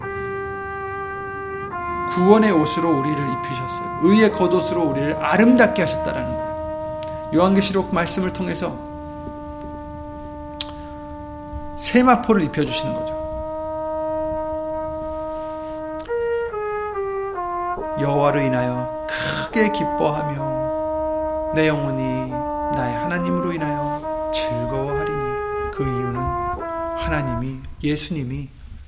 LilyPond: \new Staff \with { instrumentName = "trombone" } { \time 4/4 \tempo 4 = 70 g'2 f'2~ | f'4 dis'2.~ | dis'4 d'2.~ | d'2~ d'8. dis'4~ dis'16~ |
dis'2~ dis'8. ais'8 gis'8 g'16~ | g'16 f'8 dis'2 d'4 dis'16~ | dis'2 d'4 c'8 d'8 | dis'4 gis'4 g'8 f'8 e'4 | }